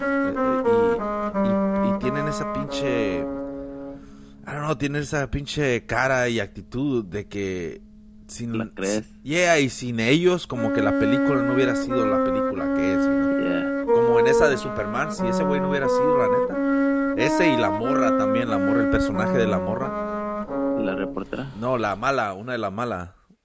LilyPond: \new Staff \with { instrumentName = "bassoon" } { \time 4/4 \tempo 4 = 91 cis'8 c'8 ais8 gis8 g4 gis4 | cis2 gis2~ | gis1~ | gis1 |
cis'2 c'4 cis'4~ | cis'4 ais4 gis4 fis4 | b4 cis'4 dis'4 c'4 | cis'4 fis4 gis4 cis4 | }